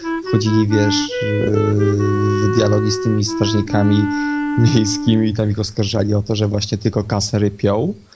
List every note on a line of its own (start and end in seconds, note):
0.00 0.22 E4
0.22 0.42 F#4
0.42 0.64 E4
0.66 1.09 D4
1.09 1.51 B4
1.51 1.73 A4
1.75 1.95 G4
1.95 3.23 F#4
3.23 3.65 E4
3.65 5.38 D4